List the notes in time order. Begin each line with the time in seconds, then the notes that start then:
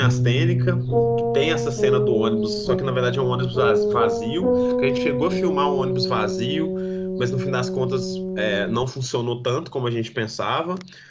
0.00 B2
0.91 A#3
1.76 G#3
2.66 F#3
3.54 G#3
3.96 A#3
4.42 B3
5.29 F#3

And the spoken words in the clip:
Astênica, que tem essa cena do ônibus, só que na verdade é um ônibus vazio, que a gente chegou a filmar um ônibus vazio, mas no fim das contas é, não funcionou tanto como a gente pensava.